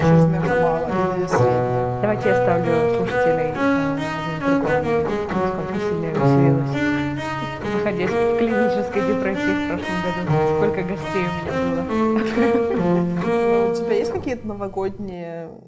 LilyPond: \new Staff \with { instrumentName = "double bass" } { \time 4/4 \tempo 4 = 136 e4 b4 fis4 b,4~ | b,4 b4 ais4 b4 | cis'4 dis'4 cis'8 b8 ais8 gis8 | fis4 gis4 cis4~ cis16 d'8.~ |
d'16 dis'4 gis4 ais4 b8.~ | b16 c'4 d'4 dis'4 dis8.~ | dis4 dis'4 c'4 a4 | ais4 f4 ais2 | }